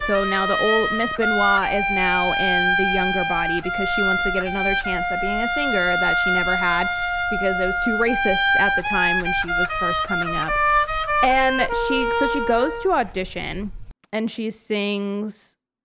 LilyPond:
\new Staff \with { instrumentName = "oboe" } { \time 4/4 \tempo 4 = 149 dis''2. f''4 | g''1~ | g''4 f''2 g''4 | f''1~ |
f''1 | g''2 gis''4 g''8 f''8 | dis''4 f''8 dis''8 d''4 dis''8 d''8 | c''4 ais'2. | }